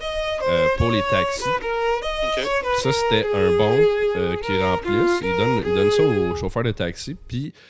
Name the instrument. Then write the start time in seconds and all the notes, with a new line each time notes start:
violin
0.00 D#5
0.40 C5
0.77 C#5
1.40 B4
1.61 A#4
2.02 D#5
2.43 C#5
2.63 B4
2.83 A#4
3.22 G#4
4.41 A#4
4.84 F4
5.22 A#4
5.63 G#4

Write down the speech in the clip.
euh, pour les taxis. OK. Puis ça, c'était un bon euh, qu'ils remplissent. Ils donnent, ils donnent ça aux chauffeurs de taxi. Puis